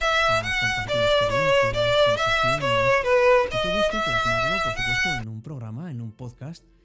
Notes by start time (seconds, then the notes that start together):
0.01 E5
0.42 F#5
0.88 D5
1.29 C#5
1.73 D5
2.16 E5
2.60 C#5
3.03 B4
3.51 D#5
3.91 E5
4.76 F#5